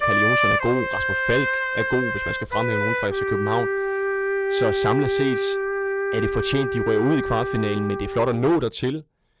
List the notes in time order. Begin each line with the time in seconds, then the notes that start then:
0.00 D5
0.59 C5
2.51 B4
3.10 G4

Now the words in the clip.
Kalle Jonsson er god. Rasmus Falk er god, hvis man skal fremhæve nogen fra FC København. Så samlet set er det fortjent, de rører ud i kvartfinalen, men det er flot at nå dertil.